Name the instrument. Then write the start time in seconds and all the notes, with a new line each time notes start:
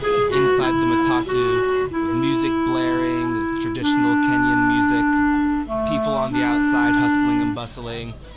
clarinet
0.02 G#4
0.30 F#4
0.61 E4
1.25 F#4
1.90 E4
3.80 D4
5.66 A3
6.30 D4